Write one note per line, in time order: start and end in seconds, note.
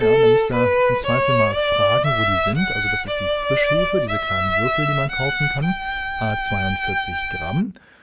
0.00 0.49 A4
0.52 1.03 B4
1.03 1.53 C#5
1.53 2.04 D5
2.04 2.54 E5
2.55 3.06 F#5
3.06 4.07 D5
4.07 5.08 E5
5.08 5.59 F#5
5.61 7.61 G5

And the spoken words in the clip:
Ja, da müsst ihr im Zweifel mal fragen, wo die sind. Also das ist die Frischhefe, diese kleinen Würfel, die man kaufen kann. A 42 Gramm.